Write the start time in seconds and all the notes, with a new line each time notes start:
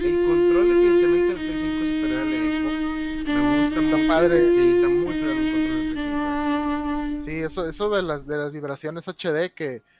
0.00 F4
1.35 D#4
3.26 D4
3.71 D#4
4.16 F4
5.05 D#4
5.95 D4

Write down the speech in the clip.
El control definitivamente del Play 5 es superior al de Xbox. Me gusta Está mucho. padre. Sí, está muy feo el control del Play 5, ¿eh? Sí, eso, eso de las de las vibraciones HD que